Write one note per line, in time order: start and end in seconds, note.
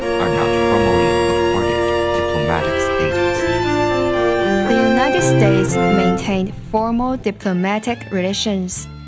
0.00 2.59 A#3
0.00 2.59 F4
0.00 1.57 C#5
0.00 3.10 A#5
1.59 2.57 D5
2.57 3.10 E4
2.57 3.10 G4
2.57 3.60 C5
3.10 3.36 F4
3.10 5.17 F4
3.10 4.12 A5
3.38 3.63 E4
3.63 3.89 D4
3.63 4.66 D5
3.89 4.15 C4
4.12 4.40 A#3
4.12 5.67 G5
4.42 4.68 G3
4.66 5.18 C4
4.66 5.42 C5
5.18 5.68 C3
5.18 5.70 E4
5.42 5.68 A#4
5.68 6.19 F3
5.68 6.22 C4
5.68 6.22 A4
5.68 6.23 F5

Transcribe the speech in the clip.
are not formally accorded diplomatic status. The United States maintained formal diplomatic relations